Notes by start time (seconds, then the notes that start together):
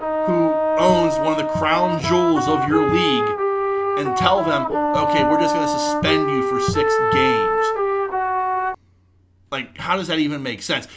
0.00 D#4
2.02 E4
2.35 F#4
2.71 G#4
3.37 G4
4.04 F#4
4.36 E4
4.72 D4
6.05 G4
6.74 A4
7.75 G4
8.11 F#4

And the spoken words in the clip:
who owns one of the crown jewels of your league and tell them, okay, we're just going to suspend you for six games? Like, how does that even make sense?